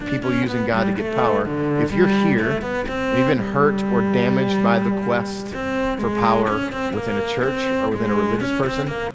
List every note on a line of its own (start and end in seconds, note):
0.00 0.22 D4
0.22 0.46 C#4
0.47 0.71 B3
0.73 0.97 G3
0.97 1.45 A3
1.45 1.90 D3
1.90 2.38 G3
2.41 2.61 A3
2.61 2.85 B3
2.88 3.36 C4
3.36 5.52 G3
5.54 5.98 C4
5.98 6.46 G#3
6.49 6.72 C#4
6.72 6.93 C4
6.93 7.41 A#3
7.44 7.92 C4
7.92 8.40 G#3
8.40 8.64 C#4
8.66 8.87 C4
8.87 9.11 A#3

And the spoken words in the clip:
people using God to get power. If you're here and you've been hurt or damaged by the quest for power within a church or within a religious person,